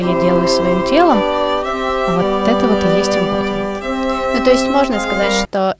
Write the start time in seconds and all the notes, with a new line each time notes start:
0.00 C3 E4 G4 C5
1.09 B3 D4 D5
1.63 C4 E5
2.17 G3 B3 D5
3.81 C4 E5
4.90 G#3 G#4 F5
5.20 G3 A#4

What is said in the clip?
я делаю своим телом, вот это вот и есть embodiment. Ну, то есть можно сказать, что